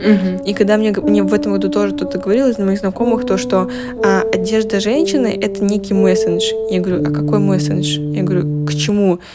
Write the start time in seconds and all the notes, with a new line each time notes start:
0.00 C#4
1.01 D4
1.98 C#4
2.98 B3
3.96 A3
4.93 G3
5.93 A3
6.91 D3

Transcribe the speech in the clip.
Угу. И когда мне, мне в этом году тоже кто-то говорил из моих знакомых, то, что а, одежда женщины— это некий мессендж. Я говорю, а какой мессендж? Я говорю, к чему?